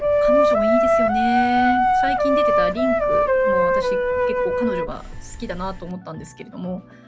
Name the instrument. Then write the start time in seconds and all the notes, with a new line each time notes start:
flute
0.00 D5
0.54 E5
1.08 F#5
2.17 D5
2.75 E5
2.99 D5
3.27 C5
3.81 B4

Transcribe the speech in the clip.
彼女もいいですよね。最近出てたリンクも私結構彼女が好きだなと思ったんですけれども、